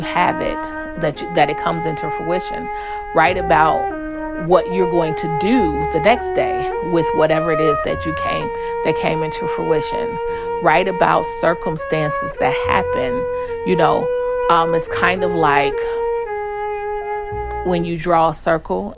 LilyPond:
\new Staff \with { instrumentName = "flute" } { \time 4/4 \tempo 4 = 107 dis'2 gis'2~ | gis'2 g'4 dis'4 | ais'4 gis'2 fis'4 | ais'4 dis''4 cis''4 ais'4~ |
ais'1~ | ais'4 cis''4 b'2 | ais'4 b'4. ais'8 gis'4 | ais'4 gis'2. | }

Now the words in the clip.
have it, that you, that it comes into fruition. Write about what you're going to do the next day with whatever it is that you came that came into fruition. Write about circumstances that happen. You know um, it's kind of like when you draw a circle